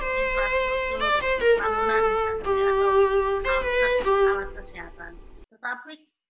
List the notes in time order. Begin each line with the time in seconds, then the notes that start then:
0.00 C5
1.00 D5
1.21 C5
1.40 A#4
1.61 A4
2.44 G4
3.44 C5
3.62 B4
4.04 G4